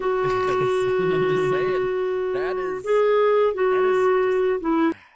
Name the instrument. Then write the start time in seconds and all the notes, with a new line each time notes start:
clarinet
0.00 F#4
2.83 G#4
3.54 F#4
4.60 E4